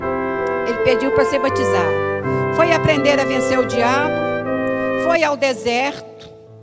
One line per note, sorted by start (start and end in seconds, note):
0.00 0.38 C4
0.00 1.10 E4
0.00 0.73 G4
0.00 1.47 C5
0.38 0.75 B3
0.75 1.48 A3
0.75 1.48 A4
1.12 1.86 F4
1.47 2.22 G3
1.47 2.21 B4
1.47 2.21 D5
1.86 2.23 G4
2.21 2.94 C3
2.21 2.92 E4
2.21 2.95 G4
2.21 2.95 C5
2.92 3.68 C4
2.92 5.15 G4
2.92 3.69 E5
2.99 3.71 C5
3.70 4.44 B3
3.70 4.44 D5
3.70 4.44 G5
4.44 5.16 C4
4.44 5.16 C5
4.44 5.16 D#5